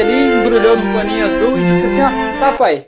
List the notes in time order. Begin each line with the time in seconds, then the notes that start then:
0.00 D4 F4 A4 F5
0.26 C4
0.49 A#3 D5 G5
0.74 G3 A#4
1.02 C4 E4 C5
1.53 F3 F4 A5
1.81 G3
2.05 A3 C4
2.32 A#3 D4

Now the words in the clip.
ali, embrulhou num paninho azul e disse assim, ó, Tá, pai,